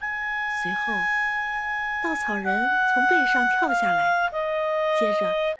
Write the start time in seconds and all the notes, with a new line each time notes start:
0.00 G#5
2.44 F#5
3.67 F5
4.31 D#5